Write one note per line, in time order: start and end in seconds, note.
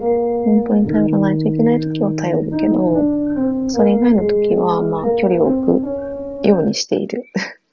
0.00 0.83 A#3
0.86 2.51 D#3
2.51 2.92 D#4
2.94 3.35 D4
3.35 3.73 C4
3.73 4.15 A#3
4.17 5.00 G#3
5.02 5.44 A#3
5.44 5.83 C4
5.83 6.66 C#4